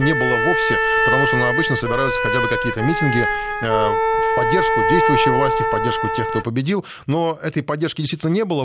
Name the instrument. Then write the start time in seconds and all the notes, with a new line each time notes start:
oboe
0.00 A4
1.84 B4
2.77 G#4
3.68 A4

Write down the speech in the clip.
не было вовсе, потому что обычно собираются хотя бы какие-то митинги в поддержку действующей власти, в поддержку тех, кто победил, но этой поддержки действительно не было.